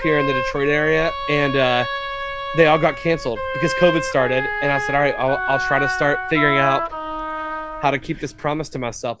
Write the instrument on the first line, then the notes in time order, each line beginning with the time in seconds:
oboe
0.00 C5
0.54 C#5
3.35 C5
4.14 G#4
5.27 F#4
6.34 E4
6.90 D#4